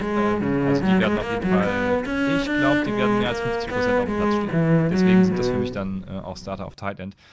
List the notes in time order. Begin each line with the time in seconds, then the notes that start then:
0.00 G#3
0.41 C#3
0.81 F#3
1.04 G#3
1.21 A#3
1.43 F#3
1.64 B3
2.05 C#4
2.46 D4
2.86 G#3
3.27 A#3
3.70 B3
4.07 G#3
4.52 E3
4.91 F#3
5.32 B2